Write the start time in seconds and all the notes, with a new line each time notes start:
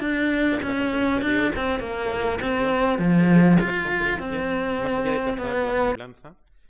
0.00 D4
0.62 C#4
1.21 D4
1.56 C4
1.80 A#3
2.41 C4
2.98 F3
3.60 F4
4.19 C4
5.38 B3